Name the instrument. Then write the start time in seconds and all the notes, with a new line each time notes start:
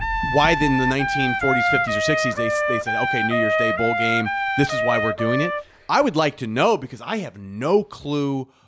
trumpet
0.00 A5
0.98 G5
1.41 F5
1.86 D#5
2.36 D5
2.86 G5
3.30 D#5
3.76 F5
4.25 G5
4.69 D#5
5.18 D5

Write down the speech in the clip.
why in the 1940s, 50s, or 60s they they said, okay, New Year's Day bowl game. This is why we're doing it. I would like to know because I have no clue